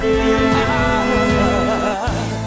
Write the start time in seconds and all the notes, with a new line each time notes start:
0.00 A3 C4 A4 E5
0.65 G#3 B3 B4